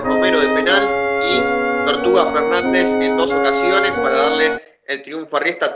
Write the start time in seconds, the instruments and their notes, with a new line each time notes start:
0.00 tuba C4, trombone D#4, horn G#4, trumpet D#5
0.66 tuba C#4, trombone C#4, trumpet F5
1.32 tuba B3
1.96 tuba A#3, horn A#4, trumpet F#5
2.62 tuba C4, trombone D#4, horn G#4
3.25 tuba C#4, trombone C#4, trumpet F5
3.92 tuba A#3, horn A#4, trumpet F#5